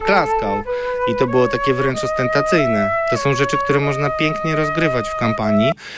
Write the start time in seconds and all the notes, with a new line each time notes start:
0.00 A4
0.65 B4
1.27 C#5
1.93 D#5
2.56 E5
3.15 C#5
3.81 D#5
5.41 E5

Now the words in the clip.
klaskał. I to było takie wręcz ostentacyjne. To są rzeczy, które można pięknie rozgrywać w kampanii